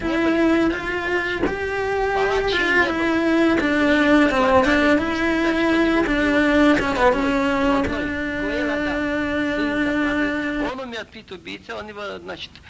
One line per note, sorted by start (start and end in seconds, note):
0.00 0.70 E4
0.70 1.42 F4
1.46 2.52 G4
2.52 2.86 F4
2.86 3.57 E4
3.60 4.30 D4
4.30 4.64 C4
4.64 4.97 D4
4.97 6.05 E4
6.06 6.78 D4
6.79 6.96 C#4
6.96 7.12 B3
7.12 7.84 C#4
7.87 10.69 D4